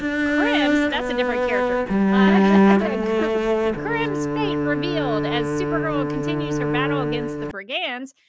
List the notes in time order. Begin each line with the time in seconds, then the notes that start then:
0.00 D4
0.91 B3
1.89 G3
2.80 A3
3.75 D3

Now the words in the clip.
Krem's. That's a different character. Uh, Krem's fate revealed as Supergirl continues her battle against the brigands.